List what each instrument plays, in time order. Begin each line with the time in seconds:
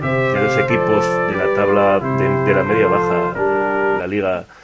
0.00 tuba C3, trombone G4, horn C5, trumpet E5
0.35 trumpet F5
0.68 tuba F3, trombone A4, trumpet D5
1.32 tuba G3, trombone G4, horn B4
1.67 trombone F4
1.99 tuba C3, trombone E4, horn G4, trumpet C5
2.66 tuba F3, trombone F4, horn A4
3.33 tuba G3, trombone D4, horn G4, trumpet A#4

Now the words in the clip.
de dos equipos de la tabla de, la media baja de la liga